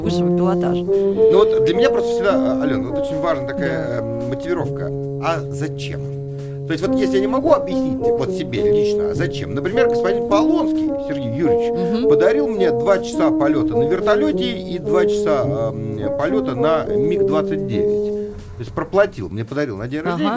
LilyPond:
\new Staff \with { instrumentName = "tuba" } { \time 4/4 \tempo 4 = 105 f4. g8 a4 ais4 | c'4 cis'2. | cis1 | c'4 cis'8 c'8 ais8 fis8 gis4 |
cis4 ais4 dis'4 cis'4 | ais4 a4 ais4 dis'4 | ais8 gis8 fis4 gis4 cis4 | cis'8 c'8 ais8 gis8 g4 gis4 | }